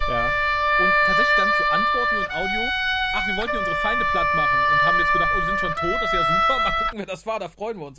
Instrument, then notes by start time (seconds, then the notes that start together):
oboe
0.00 D5
2.29 F#5
3.46 D5
5.76 E5